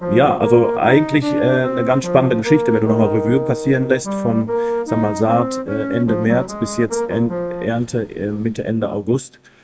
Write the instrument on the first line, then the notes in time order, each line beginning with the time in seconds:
bassoon
0.00 F3
0.38 A#3
0.81 D#4
1.20 D4
1.62 C4
2.02 F3
2.43 A#3
2.82 D#3
4.04 G3
4.46 A#3
4.86 D#4
5.25 C4
5.65 C#4
6.06 F3
6.27 F#3
6.47 G#3
6.89 A#3
7.08 A#2
7.28 F3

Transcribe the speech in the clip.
Ja, also eigentlich äh, eine ganz spannende Geschichte, wenn du nochmal Revue passieren lässt von, ich sag mal, Saat äh, Ende März bis jetzt en Ernte äh, Mitte, Ende August,